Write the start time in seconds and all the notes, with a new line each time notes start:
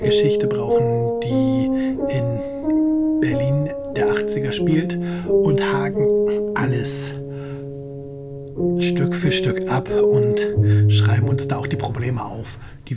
0.00 G#3
0.67 A#3
1.29 C4
1.99 C#4
2.63 D#4
3.31 C#4
3.94 G#3
4.58 F3
5.27 G3
5.93 G#3
6.58 C#3
8.58 F3
9.21 F#3
9.88 G#3
10.55 G#2
11.21 C#3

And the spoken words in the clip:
Geschichte brauchen, die in Berlin der 80er spielt und haken alles Stück für Stück ab und schreiben uns da auch die Probleme auf, die